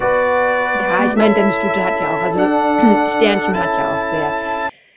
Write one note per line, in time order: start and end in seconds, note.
0.00 1.16 B3
0.00 1.17 F#4
0.00 1.16 B4
0.00 1.15 D5
1.15 2.33 C#4
1.15 2.36 E4
1.15 4.69 A4
1.15 2.33 E5
2.33 3.51 D4
2.33 3.53 D4
2.33 3.53 F#5
3.53 4.69 C#4
3.53 4.69 E4
3.53 4.69 A5